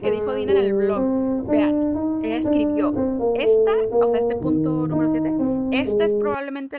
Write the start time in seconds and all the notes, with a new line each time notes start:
0.02 G#3
0.47 G3
0.95 C4
1.48 D4
1.94 D#4
2.44 D4
2.95 C4
3.19 A#3
3.41 A3
3.91 A#3
4.41 D#3
4.91 D#4
5.39 C4
5.85 G#3